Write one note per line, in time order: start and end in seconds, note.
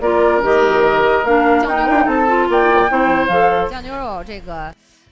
0.00 0.41 A#3
0.00 0.42 F4
0.00 2.05 A#4
0.00 0.42 D5
0.42 1.23 D#3
0.42 1.24 G4
0.42 1.25 D#5
1.23 1.64 A#3
1.23 1.66 D4
1.23 1.66 F5
1.66 1.87 D#4
1.66 2.26 D#4
1.66 2.08 G5
1.90 2.07 D4
2.05 2.48 C4
2.05 2.46 A4
2.05 2.49 A5
2.26 2.88 F4
2.49 2.90 A#3
2.49 2.91 D5
2.49 3.27 G5
2.88 3.28 C4
2.88 3.30 E4
2.88 3.73 C5
3.27 3.69 F3
3.27 3.71 A4
3.27 3.68 F5